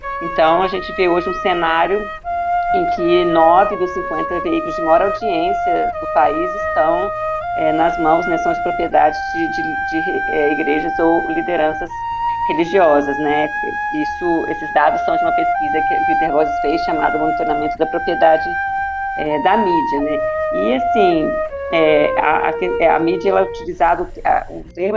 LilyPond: \new Staff \with { instrumentName = "flute" } { \time 4/4 \tempo 4 = 81 cis''4 dis''2 f''4 | dis''4 cis''4 dis''4 f''4 | dis''2 f''2 | g''1 |
ais''4 gis''2. | f''4 g''4 f''2 | g''2 ais''4 dis''4 | f''8 dis''8 cis''8 c''8 ais'2 | }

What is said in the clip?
Então a gente vê hoje um cenário em que nove dos 50 veículos de maior audiência do país estão é, nas mãos, né, são de propriedade de, de, de é, igrejas ou lideranças religiosas, né? Isso, esses dados são de uma pesquisa que, o Intervozes fez chamada Monitoramento da Propriedade é, da Mídia, né? E assim, é, a, a, é, a, mídia ela é utilizada, o termo